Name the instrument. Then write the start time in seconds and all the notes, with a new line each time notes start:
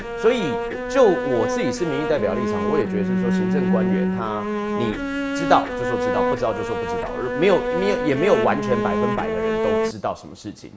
cello
0.00 A#3
0.73 B3
1.77 A#3
2.17 G#3
2.85 F#3
4.23 G#3
4.95 C#4
5.67 B3
6.38 A#3
7.07 B3
8.14 A3
8.48 G#3
9.20 A3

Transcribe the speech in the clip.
所以就我自己是民意代表立场，我也觉得是说行政官员他你知道就说知道，不知道就说不知道，而没有没有也没有完全百分百的人都知道什么事情。